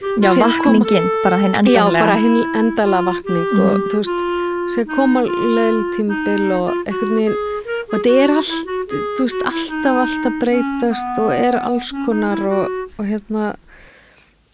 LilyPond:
\new Staff \with { instrumentName = "clarinet" } { \time 4/4 \tempo 4 = 149 g'8 f'8 e'4 a'2 | g'8 f'8 e'2 f'4 | g'2 f'2 | dis'4 f'2 dis'4~ |
dis'8 f'8 fis'4 gis'4 ais'8 gis'8 | fis'4 e'8 fis'8 gis'4 fis'8 e'8 | dis'2 cis'4 b4~ | b4. cis'8 dis'8 e'8 fis'4 | }